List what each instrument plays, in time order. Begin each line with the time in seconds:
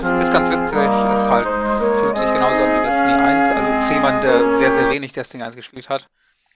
0.00 bassoon F3, clarinet C4, oboe F4, flute G#4
0.70 bassoon G3, clarinet A#3, oboe D#4, flute A#4
1.41 bassoon G#3, clarinet G#3, flute C5
1.78 bassoon A#3, flute C#5
2.13 bassoon C4, oboe G#4, flute D#5
2.48 clarinet D#4
2.83 clarinet C#4, bassoon C#4, flute F5
3.52 bassoon G#3, clarinet C4, flute D#5
4.24 bassoon A#3, clarinet C#4, flute C#5
4.60 oboe G4